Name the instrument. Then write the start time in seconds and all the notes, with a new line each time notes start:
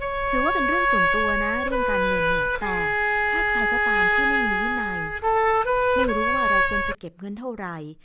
oboe
0.00 C#5
1.71 B4
2.60 G#4
5.22 A4
5.65 B4
6.07 C#5